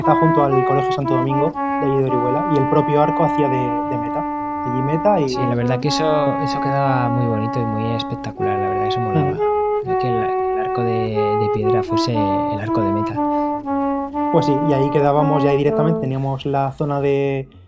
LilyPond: \new Staff \with { instrumentName = "saxophone" } { \time 4/4 \tempo 4 = 119 e'4 fis'4 e'8 d'8 cis'4 | d'1~ | d'2~ d'8 cis'8 b8 cis'8~ | cis'1~ |
cis'8 fis'2 gis'4 fis'8~ | fis'2 gis'4 fis'8 e'8 | d'4 e'4 d'4 cis'4 | d'2 cis'4 a4 | }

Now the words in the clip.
está junto al Colegio Santo Domingo de allí de Orihuela, y el propio arco hacía de, meta. Allí meta y... Sí, la verdad que eso, eso quedaba muy bonito y muy espectacular, la verdad, eso molaba. Que el, arco de, de piedra fuese el arco de meta. Pues sí, y ahí quedábamos, ya ahí directamente teníamos la zona de,